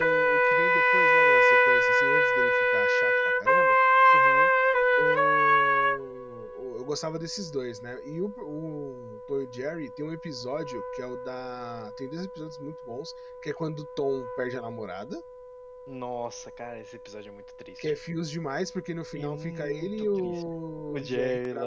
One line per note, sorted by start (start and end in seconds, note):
0.00 3.42 B4
3.46 4.74 C5
4.74 5.15 B4
5.15 5.98 C#5
5.98 21.41 B4